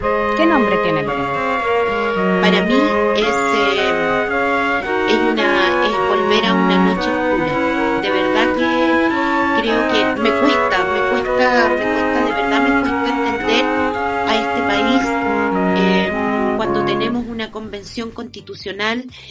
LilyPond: <<
  \new Staff \with { instrumentName = "trumpet" } { \time 4/4 \tempo 4 = 112 dis''2 f''2 | dis''2 f''4 fis''4 | f''4 fis''4 gis''4 ais''4~ | ais''4 fis''2. |
gis''4 a''4 gis''8 fis''8 e''4 | fis''4 dis''2 f''4 | fis''2 f''2~ | f''4 dis''2 cis''4 | }
  \new Staff \with { instrumentName = "saxophone" } { \time 4/4 c''2 cis''2~ | cis''4 c''4 cis''4 dis''4 | cis''4 ais'4 cis''2~ | cis''4. b'4 ais'8 b'4~ |
b'4 cis''4 dis''4 cis''4~ | cis''4 b'4 gis'2 | ais'4 gis'2. | ais'2 gis'8 fis'8 f'4 | }
  \new Staff \with { instrumentName = "clarinet" } { \time 4/4 gis'2. ais'4~ | ais'4 gis'2.~ | gis'4 fis'4 f'4 fis'4 | cis'4 dis'4 e'4 fis'4 |
e'2 dis'4 gis'4 | fis'4. f'8 dis'4 cis'4~ | cis'4 dis'4 cis'2~ | cis'2 c'4 gis4 | }
  \new Staff \with { instrumentName = "cello" } { \time 4/4 gis2 cis'8 c'8 ais8 gis8 | fis4 gis4 cis'4 c'4 | cis'4 dis'4 cis'8 b8 ais8 gis8 | fis4 b4 cis'4 dis'4 |
e'4 cis'4 c'4 cis'8 b8 | ais4 b4 c'4 cis'4 | ais4 c'4 cis'4. c'8 | ais8 gis8 fis4 gis4 cis4 | }
>>